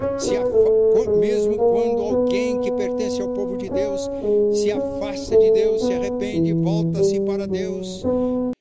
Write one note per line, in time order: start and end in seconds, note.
0.00 0.26 C#4
0.27 0.52 B3
0.52 1.04 A3
1.05 1.57 G#3
1.57 2.09 A#3
2.09 3.67 B3
3.70 4.22 C#4
4.22 4.74 G#3
4.74 5.26 C#4
5.30 5.80 A3
5.80 6.33 B3
6.33 6.96 E3
6.96 7.49 G3
7.49 8.01 F#3
8.03 8.53 B3